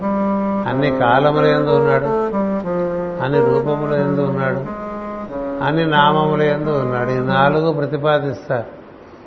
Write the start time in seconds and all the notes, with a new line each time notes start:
0.00 G3
0.67 C3
1.32 C4
1.65 A#3
2.03 A3
2.31 G3
2.63 F3
3.31 A#3
3.64 G#3
3.95 F#3
4.64 G#3
5.27 C#3
5.93 F#3
6.63 G#3
7.26 F#3